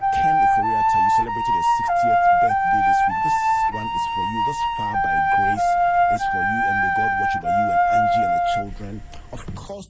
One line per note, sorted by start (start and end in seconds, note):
0.00 0.62 G5
0.62 1.24 A5
1.26 1.88 A#5
1.88 2.47 F5
2.47 3.09 G5
3.09 3.71 A5
3.71 4.93 A#5
4.93 5.55 G5
5.55 6.17 F5
6.18 7.42 G5
7.43 8.66 F5